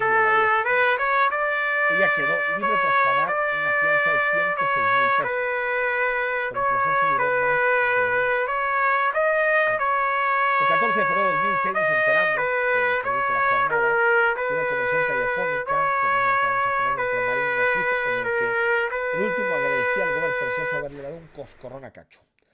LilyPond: \new Staff \with { instrumentName = "trumpet" } { \time 4/4 \tempo 4 = 92 a'4 b'8 cis''8 d''2 | cis''4 d''2 cis''4 | b'2 cis''4 b'4~ | b'4 cis''4 dis''4 cis''4~ |
cis''2 dis''4 b'4 | cis''4 ais'4 b'2 | cis''2 b'2 | ais'4 b'2. | }